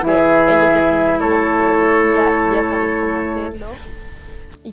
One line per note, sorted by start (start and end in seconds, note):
0.00 1.19 E3
0.00 3.53 E4
0.00 1.20 E5
0.06 1.19 G#4
1.19 3.55 A3
1.19 3.55 A4
1.19 3.55 C#5